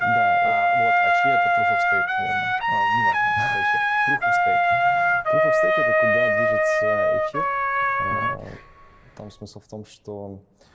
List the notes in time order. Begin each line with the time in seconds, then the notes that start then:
0.00 F5
2.07 F#5
2.60 A#5
3.13 G#5
4.21 F5
5.24 D#5
7.33 C#5